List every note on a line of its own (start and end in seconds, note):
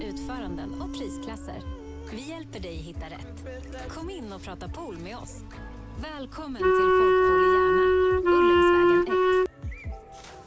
0.00 6.58 C#4
6.59 8.22 F#4
8.22 9.04 F4
9.06 9.46 F#4